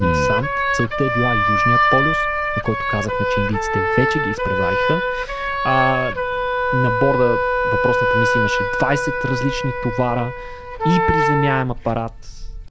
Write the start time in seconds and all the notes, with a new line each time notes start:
0.00 B4
0.41 C#5
0.90 D5
2.64 C#5
3.07 B4
3.52 A4
4.37 B4
5.27 C#5
6.15 B4
10.79 A4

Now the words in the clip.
М. насам. Целта е била Южния полюс, на който казахме, че индийците вече ги изпревариха. А, на борда въпросната мисия имаше 20 различни товара и приземяем апарат.